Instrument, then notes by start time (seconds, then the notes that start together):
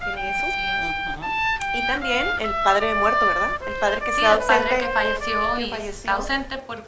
oboe
0.00 F5
0.16 G5
1.21 A5
1.59 G5
2.00 F5
2.42 E5
2.79 D5
3.60 C5
4.00 D5
4.38 B4
4.79 C5
5.20 D5